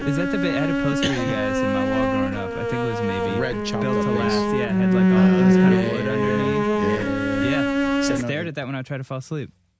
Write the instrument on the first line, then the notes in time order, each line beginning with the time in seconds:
cello
0.00 C#4
1.16 C4
2.33 A#3
3.52 G#3
4.68 F#3
5.82 G#3
7.02 C#4